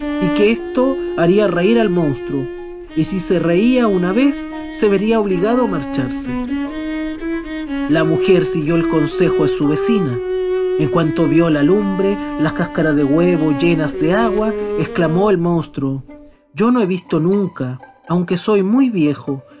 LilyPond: \new Staff \with { instrumentName = "viola" } { \time 4/4 \tempo 4 = 125 d'4 f'2.~ | f'2 dis'2~ | dis'2. cis'4~ | cis'4 b8 cis'8 dis'4 e'8 dis'8 |
cis'8 fis'4. e'4 fis'4 | g'4 fis'2 e'4 | d'2. cis'4~ | cis'4 fis4 gis4 ais4 | }